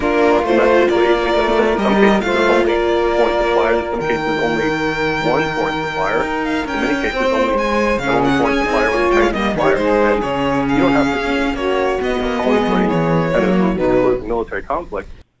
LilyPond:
<<
  \new Staff \with { instrumentName = "violin" } { \time 4/4 \tempo 4 = 135 ais'4 c''4 d''2 | dis''4 f''4 d''2~ | d''4 g''2.~ | g''2~ g''8 f''8 g''4~ |
g''4 gis''4 f''8 fis''8 gis''4~ | gis''8 g''16 f''16 dis''8 cis''8 c''4 cis''4 | f''2 cis''4 dis''4~ | dis''4 cis''2 b'4 | }
  \new Staff \with { instrumentName = "saxophone" } { \time 4/4 f'2 ais'2~ | ais'4 c''4 ais'2~ | ais'1~ | ais'1 |
c''2 gis'2 | cis''4 dis''8 g'8 gis'2~ | gis'2 fis'2 | gis'2 fis'8 e'8 dis'4 | }
  \new Staff \with { instrumentName = "viola" } { \time 4/4 d'4 f'2. | g'4 f'2.~ | f'4 dis'2.~ | dis'1~ |
dis'2 cis'4. dis'8 | f'4 ais8 dis'4. cis'4~ | cis'2. b4~ | b2 ais4 fis4 | }
  \new Staff \with { instrumentName = "cello" } { \time 4/4 ais4 a4 ais4 a4 | g4 a4 ais2~ | ais4 dis2.~ | dis2 dis'4 cis'4 |
c'4 gis4 cis4 cis'8 c'8 | ais8 gis8 g8 dis8 gis4 cis4~ | cis4 cis'4 ais4 b8 ais8 | gis8 fis8 e4 fis4 b,4 | }
>>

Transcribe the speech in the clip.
uh, domestically. In, in, in some cases, there was only foreign suppliers. In some cases, only one foreign supplier. In many cases, only that only foreign supplier was a Chinese supplier. And you don't have to be, you know, calling for any kind of explosive military conflict